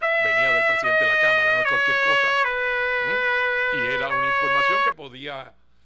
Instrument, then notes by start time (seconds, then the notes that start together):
trumpet
0.01 E5
0.83 D#5
1.64 C#5
2.44 B4
4.09 C#5